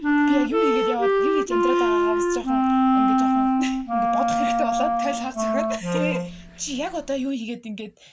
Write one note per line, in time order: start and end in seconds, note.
0.00 0.48 D4
0.49 0.98 A4
0.98 1.46 G4
1.47 2.42 F4
2.42 3.86 C4
3.86 5.31 A#3
5.33 5.80 A3
5.80 6.28 F3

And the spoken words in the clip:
би яг юу хийгээд яваад юу хийж амьдраад байгаагаа бас жоохон ингээ жоохон ингээ бодох хэрэгтэй болоод тойл хаг зөхөд тий. Чи яг одоо юу хийгээд ингээд